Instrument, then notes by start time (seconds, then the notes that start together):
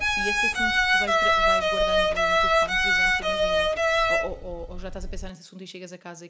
violin
0.00 G#5
0.54 F#5
1.07 E5
1.60 D#5
2.16 E5
2.67 F#5
3.22 D#5
3.76 E5